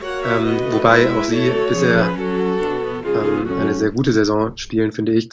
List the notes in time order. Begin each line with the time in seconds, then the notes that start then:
0.00 A#3 F#4 C#5 F#5
0.22 E5
0.42 B3 B4 D#5
0.63 A3
0.87 G#3 E4 E5
1.29 A3 A4 C#5
1.51 F#4
1.71 F3 C#4 G#4
1.96 B4
2.15 F#3 F#4 A4
2.59 B2 D4
2.82 B3
3.03 C#3 G#3 F4 G#4
3.25 A3
3.33 B3
3.44 F#2 A3 C#4 F#4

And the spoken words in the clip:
Ähm, wobei auch sie bisher ähm, eine sehr gute Saison spielen, finde ich.